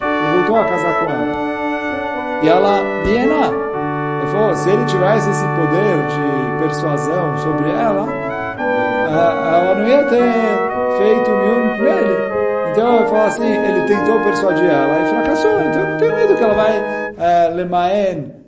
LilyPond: <<
  \new Staff \with { instrumentName = "trumpet" } { \time 4/4 \tempo 4 = 112 d''4 e''4 fis''2~ | fis''4 e''4. d''4.~ | d''1~ | d''2. e''8 fis''8 |
g''4 fis''2 e''4 | dis''1 | f''8 g''8 gis''2 g''4~ | g''2 gis''2 | }
  \new Staff \with { instrumentName = "horn" } { \time 4/4 a'1 | b'2 a'2~ | a'1~ | a'1 |
b'4 cis''2 ais'4 | b'2 cis''4 c''4 | ais'4 gis'4 ais'2~ | ais'2 b'2 | }
  \new Staff \with { instrumentName = "trombone" } { \time 4/4 fis'4 e'4 d'2~ | d'2 cis'4 fis'4~ | fis'1~ | fis'2. e'4 |
d'4 cis'2 fis'4~ | fis'2 ais'4 gis'4 | d'4 dis'4 f'4 dis'4~ | dis'1 | }
  \new Staff \with { instrumentName = "tuba" } { \time 4/4 d'4 cis'4 d'4. cis'8 | b8 a8 g4 a4 d4~ | d1~ | d2 d'4 cis'4 |
b4 ais2 fis4 | b2 g4 gis4 | ais4 c'4 d'4 dis'4~ | dis'4 dis4 gis2 | }
>>